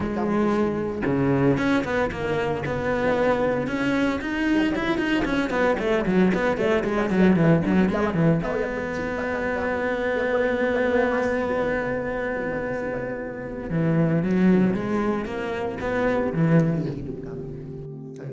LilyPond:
\new Staff \with { instrumentName = "cello" } { \time 4/4 \tempo 4 = 114 gis2 cis4 cis'8 b8 | ais4 b2 cis'4 | dis'4 e'8 dis'8 cis'8 b8 a8 fis8 | b8 a8 gis8 fis8 e8 fis8 gis8 e8 |
b1~ | b1~ | b2 e4 fis4 | gis4 ais4 b4 e4 | }